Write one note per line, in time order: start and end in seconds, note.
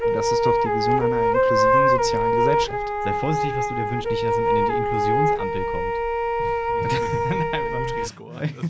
0.00 0.66 A#4
0.66 0.99 G#4
1.00 1.33 A#4
1.33 1.98 C5
1.98 2.65 A#4
2.68 4.02 G#4
4.04 4.69 A#4
4.69 5.36 G#4
5.38 8.07 A#4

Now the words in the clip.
Und das ist doch die Vision einer inklusiven sozialen Gesellschaft. Sei vorsichtig, was du dir wünschst, nicht, dass am Ende die Inklusionsampel kommt. Nutri-Score.